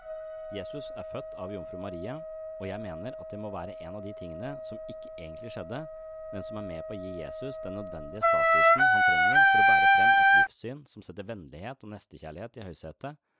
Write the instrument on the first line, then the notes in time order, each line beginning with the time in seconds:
trumpet
0.00 D#5
8.21 E5
8.78 F#5
9.33 G5